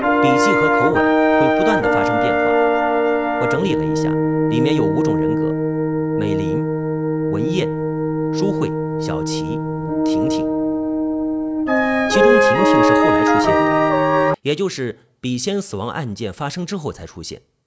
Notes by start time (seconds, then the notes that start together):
0.00 D4 F4 A#4 F5
0.92 D#4 G5
1.81 A#3 D4 F5
3.59 D#3 D#4 G5
9.87 D#4
11.66 C4 D#5 G#5
12.09 G#3 G#4 C5
12.54 D#4 C#5 A#5
13.00 D#5
13.26 F5
13.44 D#3 G4 D#5
13.90 C#5